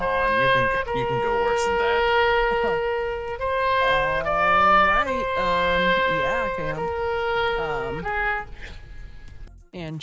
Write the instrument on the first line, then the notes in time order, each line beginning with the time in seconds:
oboe
0.00 C5
0.86 A#4
3.39 C5
4.24 D5
5.06 C5
6.76 A#4
8.02 G#4